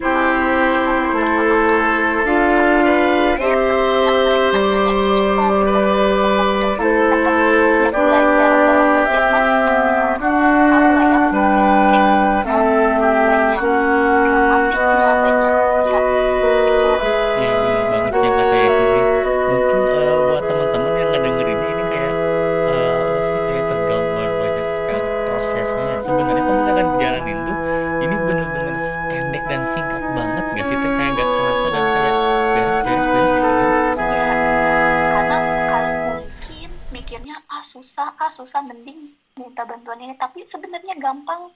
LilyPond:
<<
  \new Staff \with { instrumentName = "flute" } { \time 4/4 \tempo 4 = 53 c''2 f''4 e''4 | d''2 c''4 d''4 | e''4 fis''4 g''4 e''4 | fis''4 dis''2 e''4 |
fis''8 e''8 dis''4 e''2~ | e''2. fis''4 | gis''1 | fis''2 e''2 | }
  \new Staff \with { instrumentName = "oboe" } { \time 4/4 g'4 a'4. b'8 c''4~ | c''4 b'4 a'4 g'4~ | g'4 fis'4 b'4 a'8 g'8 | fis'2 b'2 |
cis''4 b'2.~ | b'1~ | b'2. cis''4~ | cis''4 b'8 a'8 gis'2 | }
  \new Staff \with { instrumentName = "clarinet" } { \time 4/4 e'2 f'4 g'4~ | g'2 e'4 d'4 | c'8 b8 d'2 c'4 | cis'4 b4 fis'4 gis'4 |
fis'2 gis'2~ | gis'2. dis'4 | e'1~ | e'4 dis'4 b2 | }
  \new Staff \with { instrumentName = "bassoon" } { \time 4/4 c'4 a4 d'4 c'4 | g2 a4 b4 | c'4 d'4 g4 a4 | ais4 b4. ais8 gis4 |
ais4 b4 e2~ | e2 gis4 b4 | e2 e'8 dis'8 cis'8 b8 | a4 b4 e2 | }
>>